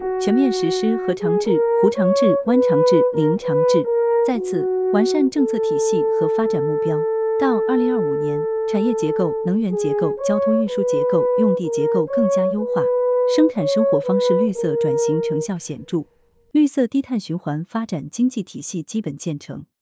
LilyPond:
\new Staff \with { instrumentName = "horn" } { \time 4/4 \tempo 4 = 124 fis'2~ fis'8 gis'8 ais'4 | cis''4 b'4. ais'8 b'4 | ais'4 fis'2 a'4~ | a'1~ |
a'1 | gis'4 cis''4 b'2 | ais'4 cis''4 b'2 | cis''4 b'4 ais'2 | }